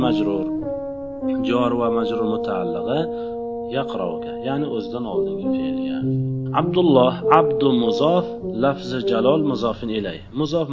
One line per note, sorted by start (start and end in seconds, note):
0.00 0.60 D#4
0.61 1.21 C#4
1.21 1.80 C4
1.80 5.10 A#3
5.12 5.42 G3
5.42 6.01 C4
6.01 6.60 C3
6.60 7.20 F3
7.21 7.81 A3
7.81 8.41 A#3
8.41 9.01 F#3
9.01 9.61 G3